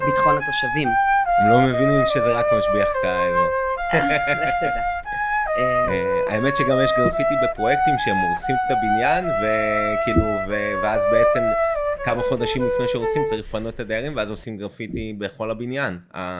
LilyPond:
\new Staff \with { instrumentName = "flute" } { \time 4/4 \tempo 4 = 143 c''4 gis''4 g''4 f''4 | dis''4 d''2 c''4~ | c''4 f''2. | gis''4 dis''4 b'4 cis''4 |
dis''4 e''4 fis''4 gis''4 | fis''2 e''2~ | e''4 cis''4 d''4 e''4 | d''8 cis''8 b'8 a'8 b'4 a'4 | }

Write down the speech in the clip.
ביטחון התושבים. הם לא מבינים שזה רק משביח את האזור. אה, לך תדע. אה, אה, האמת שגם יש גרפיטי בפרויקטים שהם הורסים את הבניין וכאילו ואז בעצם כמה חודשים לפני שהורסים צריך לפנות את הדיירים ואז עושים גרפיטי בכל הבניין